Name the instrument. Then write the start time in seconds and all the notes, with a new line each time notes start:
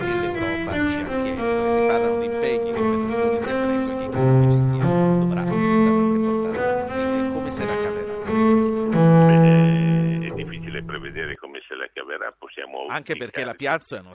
double bass
0.00 F4
0.34 E4
0.71 D4
1.07 C4
1.37 A#3
2.76 A3
3.09 A#3
3.45 C4
4.15 C3
4.82 F3
5.50 A3
6.55 B3
6.88 C4
7.58 G#3
8.28 A3
8.93 E3